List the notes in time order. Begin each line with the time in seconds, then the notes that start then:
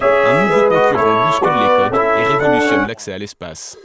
0.00 C#4 G#4 C#5 E5
0.48 G#3 B4
0.70 F#4 D#5
0.94 A3 E4 A4 C#5
1.42 B3 F#4 B4 D5
1.89 C#4 E4 A4 E5
2.39 D4 F#5
2.65 C#4